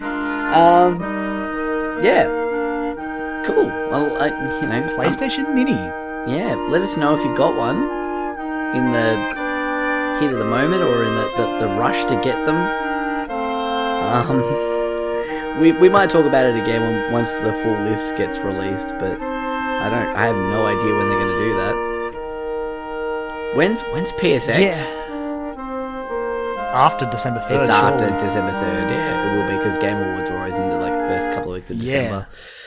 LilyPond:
<<
  \new Staff \with { instrumentName = "flute" } { \time 4/4 \tempo 4 = 61 ais'4 dis''4 f''4 g''4~ | g''2~ g''8 ais''4. | gis''8 g''2 dis''4 f''8~ | f''8 g''4 f''4 d''4 g''8~ |
g''2.~ g''8 a''8~ | a''8 ais''2 g''4.~ | g''2. f''4~ | f''4 g''2 f''4 | }
  \new Staff \with { instrumentName = "oboe" } { \time 4/4 f'4 ais'2.~ | ais'1~ | ais'4 c''8 d''4 c''4. | ais'4. c''4 ais'4.~ |
ais'2.~ ais'8 c''8~ | c''8 d''2 ais'4.~ | ais'2 c''2 | ais'2.~ ais'8 gis'8 | }
  \new Staff \with { instrumentName = "clarinet" } { \time 4/4 d'4 dis'4. d'8 dis'4~ | dis'2~ dis'8 f'8 dis'16 f'8.~ | f'8 dis'4 d'4 g'4 f'8~ | f'8 dis'8 d'8 c'4 f'4 dis'8~ |
dis'1~ | dis'8 f'2 dis'4.~ | dis'1 | d'4 dis'2 d'4 | }
  \new Staff \with { instrumentName = "bassoon" } { \time 4/4 gis4 g8 dis8 ais4 dis4~ | dis4. dis'4 d'4.~ | d'8 dis'4 b4 c'4 d'8~ | d'8 dis'4 a4 ais4 dis8~ |
dis4. dis'4 cis'4 c'8~ | c'8 ais2 dis4.~ | dis4 dis'8 d'8 c'8 ais8 gis4 | ais8 gis8 g8 f8 dis4 ais4 | }
>>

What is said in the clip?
um, yeah, cool. Well, I you know, PlayStation Mini. yeah, let us know if you got one in the heat of the moment or in the, the, the rush to get them. Um, we we might talk about it again when once the full list gets released, but I don't. I have no idea when they're going to do that. When's when's PSX? Yeah. After December third, it's after surely. December third. Yeah, it will be because Game Awards are always in the like first couple of weeks of Yeah. December.